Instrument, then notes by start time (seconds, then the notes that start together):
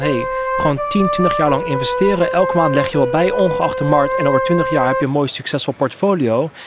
flute
0.00 C5
0.76 D5
1.46 B4
2.19 C5
2.92 B4
3.61 C5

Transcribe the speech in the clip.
hey, gewoon 10, 20 jaar lang investeren. Elke maand leg je wat bij, ongeacht de markt. En over 20 jaar heb je een mooi succesvol portfolio.